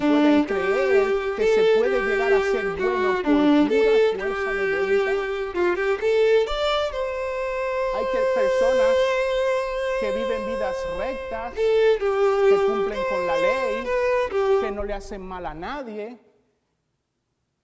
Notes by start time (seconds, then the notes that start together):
0.00 D4
0.47 G4
1.39 A4
1.84 G4
2.79 F#4
3.23 D4
3.69 A4
4.19 G4
5.54 F4
5.75 G4
6.00 A4
6.46 D5
6.91 C5
11.56 A4
12.00 G4
12.93 C5
13.84 B4
14.31 G4